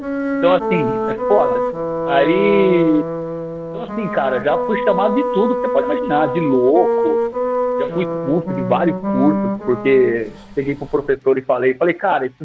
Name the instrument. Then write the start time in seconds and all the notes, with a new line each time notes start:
bassoon
0.00 C#4
0.58 A3
1.16 B3
1.72 E3
3.87 G#3
4.46 B3
6.73 A#3
7.31 B3
7.88 E3
8.45 F#3
9.01 G3
9.57 G#3